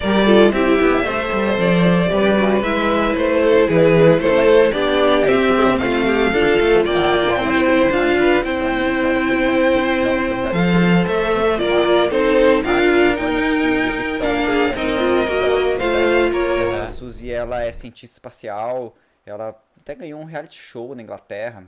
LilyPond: <<
  \new Staff \with { instrumentName = "violin" } { \time 4/4 \tempo 4 = 114 d''4 e''2 d''4~ | d''4 e''4 c''4 b'4 | c''4 d''4 e''4 f''4~ | f''4 g''2 f''4 |
g''1 | f''4 e''4 d''4 c''4 | f''4 g''2 f''4 | dis''2 f''4 cis''4 | }
  \new Staff \with { instrumentName = "violin" } { \time 4/4 ais'8 a'8 g'4 c''2 | b'2~ b'8 a'8 gis'4 | a'4 g'2 f'8 g'8 | a'4 d''4 c''4. b'8 |
c''1~ | c''2 ais'4 a'4 | ais'2.~ ais'8 gis'8 | ais'2 c''4 ais'4 | }
  \new Staff \with { instrumentName = "viola" } { \time 4/4 g'8 f'8 e'4 a'2 | g'8 fis'8 e'2.~ | e'4 d'4 c'2 | f'2 e'4 f'4 |
e'1 | a'2 f'4 dis'4 | f'4 dis'2 d'4 | dis'8 f'8 fis'4 f'2 | }
  \new Staff \with { instrumentName = "cello" } { \time 4/4 g4 c'8 b8 a8 g8 f4 | g4 gis4 a4 e4 | a4 b4 c'4 a4 | d'8 a8 ais4 c'4 d'4 |
c'1 | f4 a4 ais4 c'4 | d'4 dis'2 ais4 | c'4 ais4 a4 ais4 | }
>>